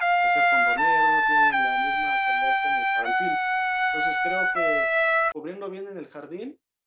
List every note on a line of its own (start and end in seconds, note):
0.00 0.76 F5
0.77 1.52 A5
1.52 3.04 G5
3.04 4.55 F#5
4.55 5.31 E5